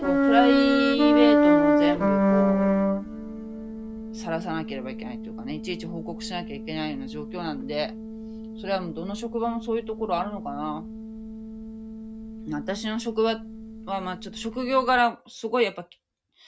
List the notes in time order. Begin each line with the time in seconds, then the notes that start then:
0.00 C#4
0.96 D4
1.99 G3
2.99 A3